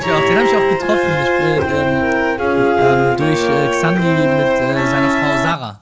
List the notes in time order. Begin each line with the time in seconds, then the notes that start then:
0.00 E4 G4 C#5 A#5
0.37 C5
0.78 F4 G#5
1.60 C4 E4 G5
2.00 A#4
2.38 C#4 F4 G#4 F5
2.80 C4
3.18 A#3 C#5 G5
3.95 C4 E4 C5
4.73 C#4 E5 A5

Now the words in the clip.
ich auch. Den habe ich auch getroffen. Ich, äh, ähm, ähm, durch äh, Xandi mit äh, seiner Frau Sarah.